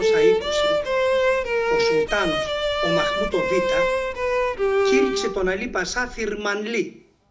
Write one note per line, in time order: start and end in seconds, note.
0.00 0.41 A4
0.41 0.82 D5
0.85 1.44 C5
1.44 2.06 A#4
2.08 2.47 D#5
2.47 3.30 D5
3.30 4.14 C5
4.14 4.56 B4
4.57 5.40 G4